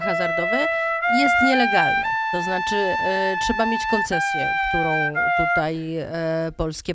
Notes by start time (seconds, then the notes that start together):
0.00 E5
1.01 F5
1.52 G5
2.03 A5
4.10 G5
5.14 F5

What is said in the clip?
hazardowe, jest nielegalne. To znaczy, y, trzeba mieć koncesję, którą tutaj y, polskie